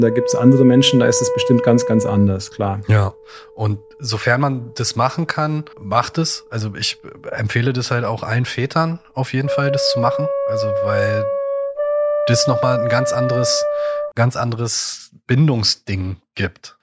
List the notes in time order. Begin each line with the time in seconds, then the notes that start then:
0.00 B4
2.32 A4
9.43 C#5
11.76 D5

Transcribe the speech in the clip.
Da gibt es andere Menschen, da ist es bestimmt ganz, ganz anders, klar. Ja, und sofern man das machen kann, macht es. Also ich empfehle das halt auch allen Vätern auf jeden Fall, das zu machen. Also weil das nochmal ein ganz anderes, ganz anderes Bindungsding gibt.